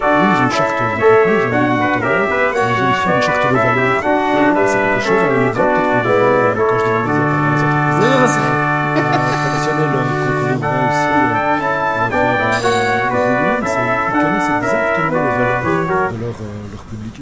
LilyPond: <<
  \new Staff \with { instrumentName = "trumpet" } { \time 4/4 \tempo 4 = 119 d''4 e''2 fis''4 | e''4 fis''4 d''4 e''4 | fis''4 e''2 d''4~ | d''4 cis''4 d''2~ |
d''1~ | d''4 fis''4. g''8 a''4 | g''4 fis''4 d''4 e''4 | fis''4 e''4 d''4 cis''4 | }
  \new Staff \with { instrumentName = "trumpet" } { \time 4/4 a'2 cis''4. b'8 | ais'8 b'8 cis''4. b'8 a'8 g'8 | fis'4 b'4 a'8 g'8 fis'4 | e'4 a'2.~ |
a'1 | fis'4 a'2. | d''4 cis''4 b'4 a'4~ | a'4 ais'4 b'4. ais'8 | }
  \new Staff \with { instrumentName = "trombone" } { \time 4/4 fis'4 e'4 a'8 g'8 fis'4 | g'4 fis'2 e'4 | d'2 cis'4 d'4 | b4 e'4 fis'2~ |
fis'1~ | fis'4 d'2 e'4 | d'8 e'8 fis'2 e'4 | d'4 e'4 fis'4 g'8 fis'8 | }
  \new Staff \with { instrumentName = "tuba" } { \time 4/4 d'4 cis'4 a4 d'4 | cis'8 b8 ais8 fis8 b4 cis'4 | d'4 g4 a4 b4 | gis4 a4 d2~ |
d1~ | d2 d'4 cis'4 | b4 ais4 b4 cis'4 | d'4 cis'4 b4 e8 fis8 | }
>>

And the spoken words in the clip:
oui, ils ont une charte des contenus, ils ont une ligne éditoriale, mais ils ont aussi une charte des valeurs. Mhm. Et c'est quelque chose dans les médias, peut-être qu'on devrait, euh, quand je dis les médias, pardon, les entreprises euh, traditionnelles, qu'on devrait aussi faire évoluer. Ils connaissent exactement les valeurs de leur, leur public.